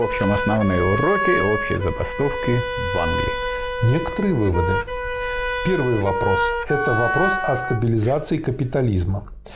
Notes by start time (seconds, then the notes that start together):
0.00 B4
0.59 C#5
1.79 B4
4.52 A#4
4.87 B4
6.04 A#4
6.67 F#4